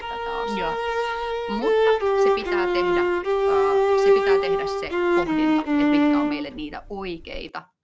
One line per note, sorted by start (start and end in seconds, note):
0.00 1.61 A#4
1.61 2.00 A4
2.00 2.41 G4
2.45 3.24 F4
3.24 4.86 G4
4.91 5.26 F4
5.26 5.65 D#4
5.65 6.46 D4